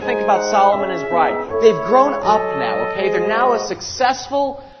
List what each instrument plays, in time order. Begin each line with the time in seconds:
0.00 tuba G#3, trombone D#4, horn C5, trumpet G#5
0.35 trumpet F#5
0.71 tuba C#4, trombone C#4, horn G#4, trumpet E5
1.10 tuba B3, trombone D#4
1.47 tuba A3, trombone E4, horn C#5, trumpet C#5
1.83 tuba G#3
2.22 tuba F#3, trombone A4, trumpet D#5
2.95 tuba G#3, trombone G#4, horn C5
3.31 trombone F#4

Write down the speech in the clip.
think about Solomon and his bride. They've grown up now, okay? They're now a successful,